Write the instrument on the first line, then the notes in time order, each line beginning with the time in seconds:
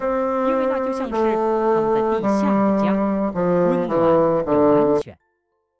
bassoon
0.00 C4
1.11 A3
2.21 G3
3.33 F3
3.87 E3
4.44 D3